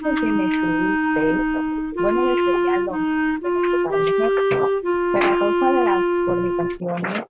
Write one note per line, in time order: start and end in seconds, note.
0.00 1.94 D#4
1.94 2.89 F4
2.89 3.37 D#4
3.40 3.88 F4
3.88 4.82 G4
4.82 6.76 F4